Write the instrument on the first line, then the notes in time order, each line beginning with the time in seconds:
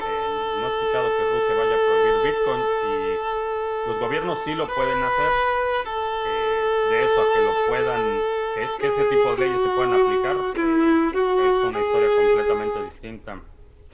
violin
0.00 A4
4.67 B4
5.85 A4
8.80 G#4
9.37 F#4
10.56 E4
11.13 F#4
11.72 G#4